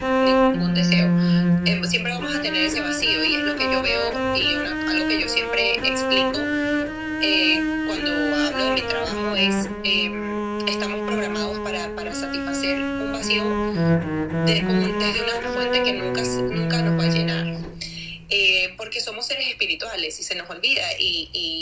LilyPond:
\new Staff \with { instrumentName = "cello" } { \time 4/4 \tempo 4 = 109 c'4 f2. | d'8 dis'8 d'8 dis'8 d'8 c'8 ais8 c'8 | d'8 dis'4 ais4 c'4 d'8~ | d'8 dis'2 d'4 c'8 |
ais8 gis8 g8 gis2~ gis8~ | gis2 cis'2 | gis4 e8 dis8 e8 fis8 gis8 ais8 | b4 b,4 e2 | }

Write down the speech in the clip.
ningún deseo. Em, siempre vamos a tener ese vacío y es lo que yo veo y una, algo que yo siempre explico eh, cuando hablo de mi trabajo es em, estamos programados para, para, satisfacer un vacío de, desde una fuente que nunca, nunca nos va a llenar. Eh, porque somos seres espirituales y se nos olvida y,